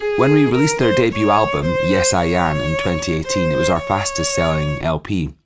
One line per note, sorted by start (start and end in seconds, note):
0.00 0.52 G#4
0.52 0.79 A#4
0.79 1.06 C5
1.11 1.62 C#5
1.62 2.14 C5
2.14 3.21 C#5
3.24 3.75 C5
3.75 4.82 C#5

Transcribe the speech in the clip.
When we released their debut album, Yes I Jan, in 2018, it was our fastest selling LP.